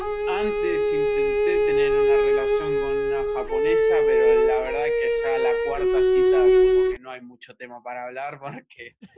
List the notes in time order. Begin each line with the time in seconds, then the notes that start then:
0.00 G#4
3.48 A4
4.65 A#4
5.77 F#4